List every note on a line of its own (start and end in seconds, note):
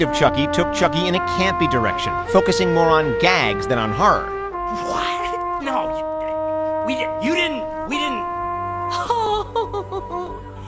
0.02 1.14 D4
1.14 2.25 F4
2.25 3.39 A#4
3.40 4.51 G4
4.51 5.64 F4
5.64 7.90 D#4
7.92 9.05 F4